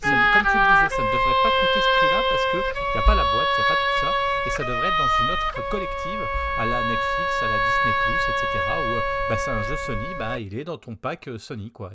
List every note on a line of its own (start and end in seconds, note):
0.03 0.43 G#4
0.43 0.89 G4
0.90 2.74 C5
2.74 4.59 C#5
4.59 5.52 D#5
5.54 10.38 C#5